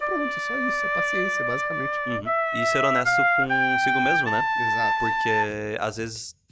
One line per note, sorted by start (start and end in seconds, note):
0.00 2.24 D5
2.25 3.04 E5
3.04 3.45 F5
3.48 4.25 G5
4.25 5.48 A5